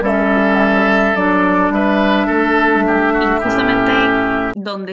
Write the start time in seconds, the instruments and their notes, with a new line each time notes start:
0.00 bassoon G3, clarinet C#4, oboe A4, flute E5
1.15 bassoon F#3, clarinet D4, flute D5
1.69 bassoon G3, oboe B4, flute E5
2.26 bassoon A3, oboe A4
2.87 oboe G4
3.12 oboe F#4
3.40 bassoon A2, clarinet C#4, oboe G4